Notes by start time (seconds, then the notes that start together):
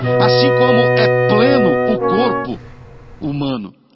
0.00 B2 B3 F#4 D#5
1.50 B3
1.98 A#3 C#4 C#5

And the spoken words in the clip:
assim como é pleno o corpo humano.